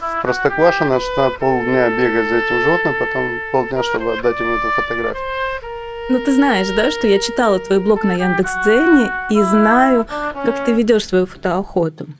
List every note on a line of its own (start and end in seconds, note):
0.00 0.23 E4
0.25 0.48 F#4
0.48 0.91 G4
0.91 1.38 B4
1.40 3.74 A4
3.75 3.98 A#4
3.99 4.22 C5
4.22 5.13 D5
5.13 5.60 C5
5.62 7.95 A#4
7.95 8.18 A4
8.18 8.42 G4
8.42 9.33 F#4
9.33 10.03 E4
10.09 10.32 D4
10.33 10.80 C#4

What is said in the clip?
в Простоквашино, что надо полдня бегать за этим животным, потом полдня, чтобы отдать ему эту фотографию. Ну, ты знаешь, да, что я читала твой блог на Яндекс.Дзене и знаю, как ты ведешь свою фотоохоту.